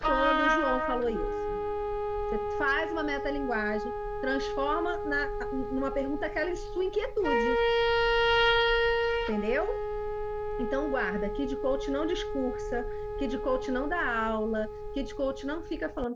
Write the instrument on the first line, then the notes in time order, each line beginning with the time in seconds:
oboe
0.03 D#4
1.04 G#4
7.24 A#4
9.31 G#4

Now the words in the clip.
quando o João falou isso? Você faz uma metalinguagem, transforma na, numa pergunta aquela sua inquietude. Entendeu? Então, guarda, Kid Coach não discursa, Kid Coach não dá aula, Kid Coach não fica falando,